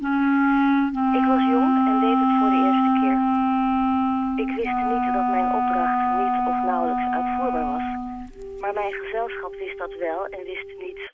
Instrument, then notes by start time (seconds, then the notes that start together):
clarinet
0.00 C#4
0.91 C4
4.62 B3
8.30 G4